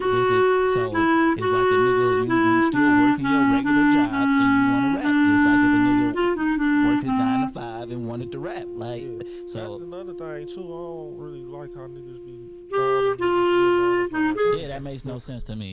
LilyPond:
\new Staff \with { instrumentName = "clarinet" } { \time 4/4 \tempo 4 = 132 fis'2 e'4 fis'4~ | fis'4 e'4 d'4 cis'4 | d'4 cis'2 d'4~ | d'4. f'8 dis'8 d'4 c'8~ |
c'8 f'2.~ f'8~ | f'1~ | f'1 | g'4 f'2 dis'8 gis'8 | }